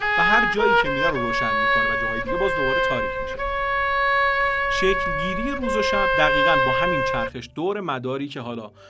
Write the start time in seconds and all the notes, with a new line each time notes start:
0.00 G#4
0.57 A#4
0.84 C5
1.13 C#5
2.26 C5
3.37 C#5
5.61 C5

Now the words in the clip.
و هر جایی که میره رو روشن می‌کنه و جاهای دیگه باز دوباره تاریک میشه. شکلگیری روز و شب دقیقا با همین چرخش دور مداری که حالا